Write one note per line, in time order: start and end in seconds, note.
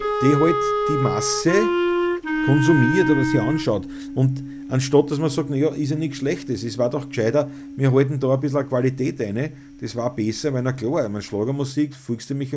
0.00 1.45 G#4
1.45 2.18 F4
2.23 3.64 D#4
3.64 11.69 C#4